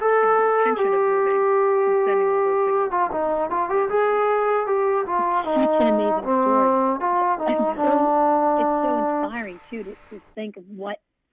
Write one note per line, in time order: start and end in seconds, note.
0.00 0.77 A4
0.77 2.91 G4
2.91 3.10 F4
3.11 3.50 D#4
3.50 3.69 F4
3.69 3.88 G4
3.89 4.66 G#4
4.66 5.05 G4
5.06 5.44 F4
5.44 6.22 D#4
6.23 7.00 C4
7.00 7.38 F4
7.38 7.76 D#4
7.76 9.32 D4